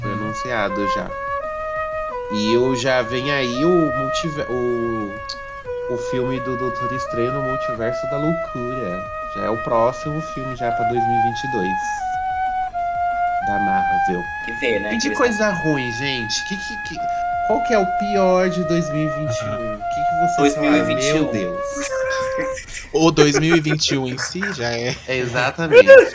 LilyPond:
\new Staff \with { instrumentName = "flute" } { \time 4/4 \tempo 4 = 85 cis''4 c''8 cis''8 dis''4 b'4 | cis''4 dis''4 cis''2 | b'4 cis''4 dis''4 e''4 | dis''2. f''8 g''8 |
gis''4 fis''4 f''4 g''4 | gis''1 | f''2 dis''2 | f''4 dis''4 cis''4 c''4 | }